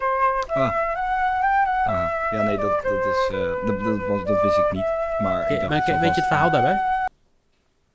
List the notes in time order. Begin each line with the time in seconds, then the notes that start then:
0.00 C5
0.48 E5
0.95 F#5
1.42 G5
1.65 F#5
1.87 E5
2.58 D5
2.83 C5
3.31 B4
4.25 D5
4.75 E5
5.68 F#5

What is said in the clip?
Ah. Aha. Ja, nee, dat, dat is... Uh, dat, dat, was, dat wist ik niet. Maar, ik dacht, maar weet je het verhaal daarbij?